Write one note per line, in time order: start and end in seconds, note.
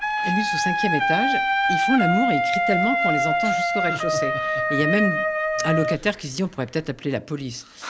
0.00 1.00 G#5
1.00 1.98 G5
1.98 3.98 F5
3.99 5.99 D#5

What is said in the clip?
habitent au cinquième étage, ils font l'amour et ils crient tellement qu'on les entend jusqu'au rez-de-chaussée. Et il y a même un locataire qui se dit on pourrait peut-être appeler la police.